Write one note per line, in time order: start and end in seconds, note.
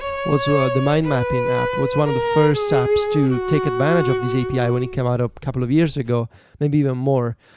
0.00 1.01 C#5
1.04 2.03 B4
2.03 2.53 A#4
2.53 3.28 G#4
3.28 5.05 F#4